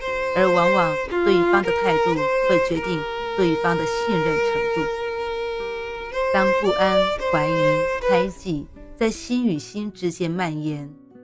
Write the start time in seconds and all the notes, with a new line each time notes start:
0.00 C5
1.11 F4
1.63 A#4
2.16 C5
2.75 A#4
6.12 C5
6.64 D5
7.20 C5
8.01 B4